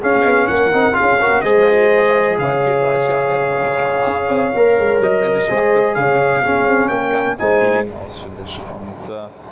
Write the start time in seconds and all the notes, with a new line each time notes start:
0.00 C#4 G#4 F5
0.25 B3
0.47 A#3 A#4 F#5
0.72 C4 D#4
0.93 F4 G#4 F5
1.01 C#4
1.19 F#4 A#4
1.41 G#3 G#4 C5 D#5
2.38 C#3 C#5 F5
4.06 C#4
4.28 C4
4.54 A#3 A#4
4.78 G#3
4.99 F#3 D#5
5.48 G#3 G#4 C5
5.94 C#3 C#5 F5
6.41 C#4 G#4
6.66 C4
6.88 A#3 A#4 G5
7.38 G#3 D#4 C5 G#5